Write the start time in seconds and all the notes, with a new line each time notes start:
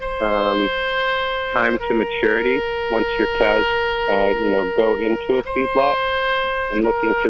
0.00 C5
1.79 A#4
5.45 C5
6.83 A#4